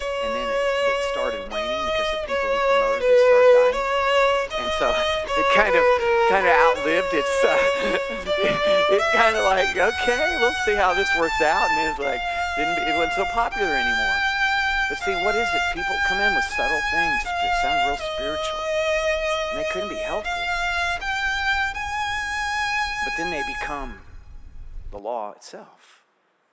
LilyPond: \new Staff \with { instrumentName = "violin" } { \time 4/4 \tempo 4 = 80 cis''2 dis''4 cis''4 | b'4 cis''4 dis''4 cis''8 b'8 | ais'8 b'8 cis''2 d''4 | e''8 fis''16 g''16 fis''4. g''8 a''4 |
f''2 g''2 | f''4 g''4 gis''4 f''4 | dis''2. f''4 | g''4 gis''2. | }